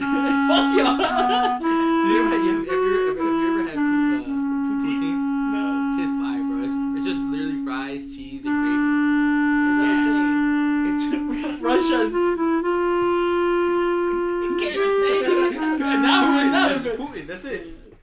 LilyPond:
\new Staff \with { instrumentName = "clarinet" } { \time 4/4 \tempo 4 = 114 cis'2 b4 e'4~ | e'4 fis'4 e'4 d'4 | cis'1~ | cis'1 |
d'1~ | d'2 e'4 f'8 e'8 | f'1 | g'4 f'8 dis'8 cis'2 | }